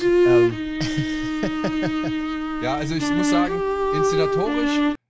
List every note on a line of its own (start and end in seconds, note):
0.00 0.50 F4
0.51 2.99 D#4
3.00 3.48 D4
3.48 4.45 G4
4.45 4.95 D4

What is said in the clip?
Ähm. ja, also ich muss sagen, inszenatorisch,